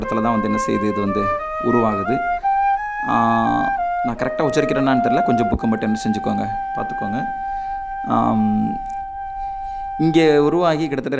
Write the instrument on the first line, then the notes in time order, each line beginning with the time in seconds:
flute
0.03 C5
1.06 D5
1.38 D#5
2.05 F5
2.42 G5
2.76 G#5
3.44 G5
3.77 F5
4.16 D#5
4.83 F5
5.52 G5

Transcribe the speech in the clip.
இடத்துல தான் வந்து என்ன செய்யுது இது வந்து உருவாகுது. நான் கரெக்டாக உச்சரிக்கிறேன்னான்னு தெரில கொஞ்சம் புக்கு மட்டும் என்ன செஞ்சுக்கோங்க பார்த்துக்கோங்க. இங்கே உருவாகி கிட்டத்தட்ட